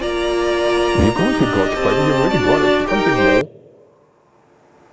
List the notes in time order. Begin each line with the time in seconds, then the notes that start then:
0.00 A#3 F4 D5 A#5
1.15 D#4 G4 D#5
1.43 D4
1.74 C4 A5
2.28 D4 F#4 D5
2.83 D#4 G4 A#4 G5
3.15 C5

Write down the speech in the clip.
You can't get God's favor, you've already got it. You can't get more.